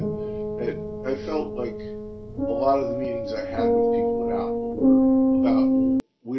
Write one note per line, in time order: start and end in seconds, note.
0.00 2.37 G#3
2.37 3.57 C#4
3.57 4.77 A#3
4.81 6.00 C4